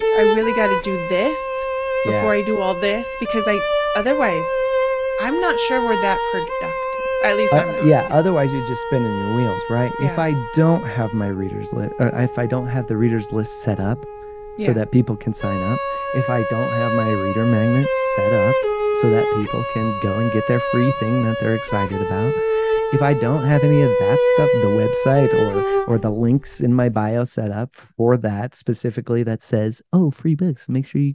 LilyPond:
\new Staff \with { instrumentName = "violin" } { \time 4/4 \tempo 4 = 74 a'8 b'8 c''2. | d''4 c''4. ais'4. | c''2 ais'2~ | ais'2 gis'2~ |
gis'2. cis''4~ | cis''2 c''4 gis'4 | cis''2~ cis''8. b'16 a'4~ | a'4 b'2 a'8 g'8 | }